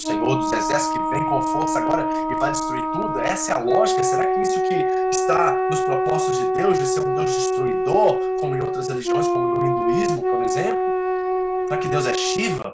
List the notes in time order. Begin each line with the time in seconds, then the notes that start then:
0.00 D#4
3.61 F#4
9.00 F4
10.17 F#4